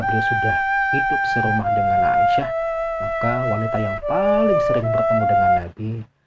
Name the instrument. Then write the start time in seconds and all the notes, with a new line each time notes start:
flute
0.00 G5
1.62 F5
2.40 E5
4.01 D5
4.82 E5
5.19 F5